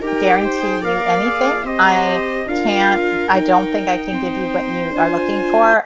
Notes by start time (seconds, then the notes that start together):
0.00 D#4 G4 A#4 G5
0.43 C5
0.61 G#4
0.81 A#3 A#4 D5 F5
1.22 G#4
1.63 C4 G4 C5 D#5
2.46 D4 F4 A#4 F5
3.28 D#4 G5
4.11 C4 C5
4.90 D4 F4 G#5